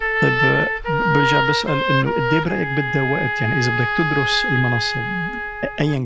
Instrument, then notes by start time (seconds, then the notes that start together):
oboe
0.00 A4
0.84 A#4
1.66 C5
2.05 A#4
2.46 G#4